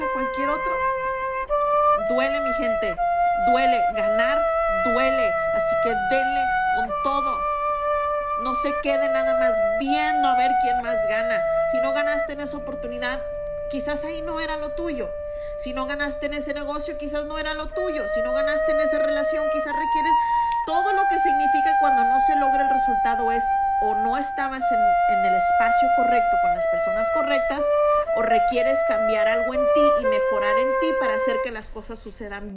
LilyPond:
\new Staff \with { instrumentName = "flute" } { \time 4/4 \tempo 4 = 61 c''4. d''8 e''4 f''4 | e''2 fis''4 d''4~ | d''4 e''4 fis''4 e''4~ | e''8 d''2.~ d''8~ |
d''2 dis''2 | ais''4 g''2.~ | g''4 f''2 e''4 | d''8 e''16 f''16 e''4 d''8 c''4. | }